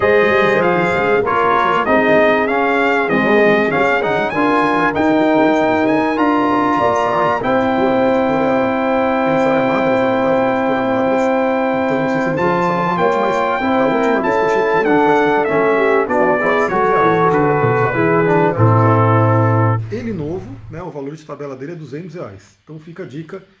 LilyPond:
<<
  \new Staff \with { instrumentName = "trumpet" } { \time 4/4 \tempo 4 = 97 dis''4 f''4 cis''4 dis''4 | f''4 dis''4 f''8 fis''8 gis''4 | g''4. gis''8 ais''2 | g''1~ |
g''1 | a''4 g''2 a''4 | fis''4 e''4 d''4 cis''4 | b'2 a'2 | }
  \new Staff \with { instrumentName = "horn" } { \time 4/4 c''2 ais'4 gis'4~ | gis'2. ais'4~ | ais'2. d''4 | c''1~ |
c''1~ | c''4 cis''4 c''8 ais'8 a'4~ | a'4. g'8 fis'8 gis'8 a'4~ | a'4 gis'4 e'2 | }
  \new Staff \with { instrumentName = "trombone" } { \time 4/4 gis'2 f'4 dis'4 | cis'4 gis4 cis'8 dis'8 f'4 | dis'2 f'2 | e'1~ |
e'1 | f'2 e'2 | d'4 cis'4 d'8 e'8 fis'4~ | fis'4 e'8 d'8 c'2 | }
  \new Staff \with { instrumentName = "tuba" } { \time 4/4 gis8 g8 f8 gis8 ais4 c'4 | cis'4 c'4 cis'4 d'4 | dis'2 d'4 ais4 | c'1~ |
c'1 | f4 ais4 c'4 cis'4 | d'4 a4 b4 fis8 e8 | d8 b,8 e4 a,2 | }
>>